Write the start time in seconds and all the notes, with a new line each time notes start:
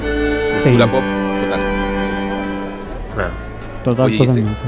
0.00 D4 A4 F#5
0.71 G3 B4 G5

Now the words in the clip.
Sí. Cultura pop total. sí. Claro. Total, Oye, totalmente.